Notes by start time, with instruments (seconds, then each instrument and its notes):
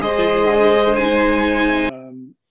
0.00 cello G#3, viola G#4, violin C5 D#5
0.95 viola D#4, violin G#5